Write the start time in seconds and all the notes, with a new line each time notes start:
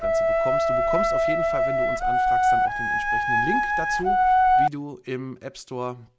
0.00 E5
2.00 F#5
2.66 G#5
4.03 F#5